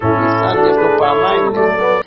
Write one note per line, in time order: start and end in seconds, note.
0.00 0.50 A2
0.00 0.52 C#4
0.00 0.53 E4
0.00 0.74 A4
0.50 1.27 A3
0.50 1.02 D4
0.50 0.76 F#4
0.76 1.01 G#4
0.76 1.00 B4
1.00 1.52 E4
1.00 2.02 A4
1.00 1.52 C#5
1.28 1.54 G3
1.52 2.02 F#3
1.52 1.78 A3
1.52 2.02 D5
1.80 2.02 B3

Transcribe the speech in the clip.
ניסן יש לו פעמיים נס.